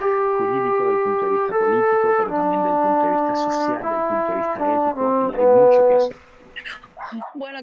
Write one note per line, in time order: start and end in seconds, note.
0.00 1.51 G4
1.51 2.27 A4
2.28 3.79 D4
3.83 4.58 E4
4.58 4.95 D4
4.95 5.33 C4
5.33 6.09 B3